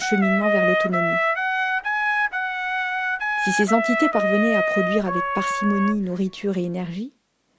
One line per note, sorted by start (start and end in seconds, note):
0.00 0.21 F#5
0.21 0.42 E5
0.42 0.88 D#5
0.91 1.35 E5
1.35 1.81 F#5
1.83 2.30 G#5
2.31 3.19 F#5
3.19 3.65 G#5
3.67 4.12 E5
4.12 5.04 D#5
5.05 5.98 C#5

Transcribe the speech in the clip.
cheminement vers l'autonomie. Si ces entités parvenaient à produire avec parcimonie nourriture et énergie,